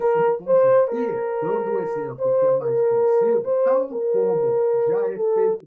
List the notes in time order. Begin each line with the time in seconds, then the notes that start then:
0.00 A#4
0.46 C5
0.87 A#4
2.18 C5
2.61 A#4
3.44 C5
3.91 A#4
5.16 A4